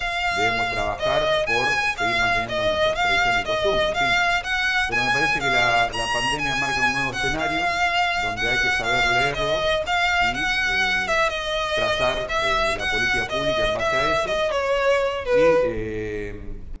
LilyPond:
\new Staff \with { instrumentName = "violin" } { \time 4/4 \tempo 4 = 122 f''2 dis''4 gis''4 | f''4 dis''4 f''4 dis''4 | f''4 fis''4 gis''4 f''4 | ais''4 gis''4. fis''8 f''4~ |
f''4 fis''4 f''4 dis''4 | f''4 fis''4. e''8 dis''4~ | dis''4 e''4 fis''4 dis''4 | e''4 dis''8 cis''4. b'4 | }